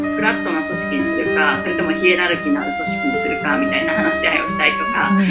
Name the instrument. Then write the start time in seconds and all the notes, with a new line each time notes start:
trumpet
0.02 D#5
2.59 F5
3.48 D#5
4.33 C#5